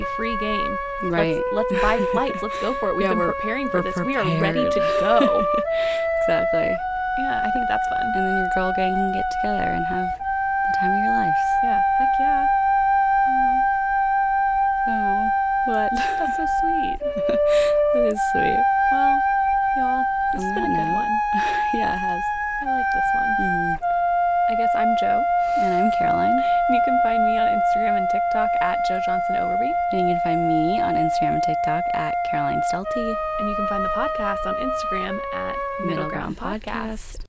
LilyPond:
\new Staff \with { instrumentName = "flute" } { \time 4/4 \tempo 4 = 53 cis''4 b'4 cis''2 | d''4 e''4 fis''2~ | fis''4 g''2.~ | g''2. d''4 |
g''2 gis''2 | g''4 f''2.~ | f''1~ | f''4 dis''2 cis''4 | }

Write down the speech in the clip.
be free game. Right. Let's, let's buy flights. Let's go for it. We've Yeah, been preparing for this. We are ready to go. Exactly. yeah, I think that's fun. And then your girl gang can get together and have the time of your lives. Yeah, heck yeah. Oh, Oh, what? that's so sweet. that is sweet. Well, y'all, this On has been a that good one. yeah, it has. I like this one. hmm I guess I'm Joe. And I'm Caroline. And you can find me on Instagram and TikTok at Joe Johnson Overby. And you can find me on Instagram and TikTok at Caroline Stelty. And you can find the podcast on Instagram at Middle, Middle Ground, Ground Podcast.